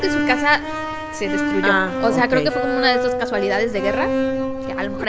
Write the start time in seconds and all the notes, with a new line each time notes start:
0.00 D4
0.61 D#4
1.24 D4
1.86 C4
2.48 B3
3.74 C4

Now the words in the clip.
que su casa se destruyó. Ah, o sea, creo que fue como una de estas casualidades de guerra, que a lo mejor